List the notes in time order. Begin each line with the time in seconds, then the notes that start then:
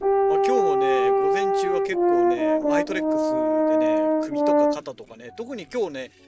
0.01 G4
1.92 F4
2.37 D#4
2.62 D4
2.88 D#4
4.30 D4